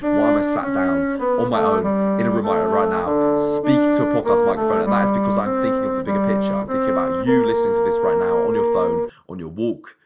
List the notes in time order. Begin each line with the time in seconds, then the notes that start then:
0.01 D4
0.61 C#4
1.18 B3
1.52 A3
1.82 G3
2.42 A3
3.04 D3
3.62 D4
4.24 A#3
4.55 A3
4.84 G3
5.43 C4
6.06 G3
6.66 C4
7.26 A#3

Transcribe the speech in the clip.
Why am I sat down on my own in a room right now speaking to a podcast microphone? And that is because I'm thinking of the bigger picture. I'm thinking about you listening to this right now on your phone, on your walk,